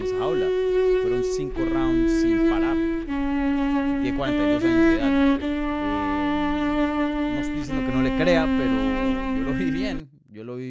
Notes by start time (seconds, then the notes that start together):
0.00 F#4
1.56 E4
3.06 C#4
4.25 D4
4.61 E4
4.99 C#4
5.41 D4
7.67 C4